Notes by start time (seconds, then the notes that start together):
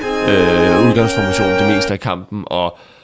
0.00 C4 D#4 G#4 G#5
0.94 A#3 C#4 A#4 G5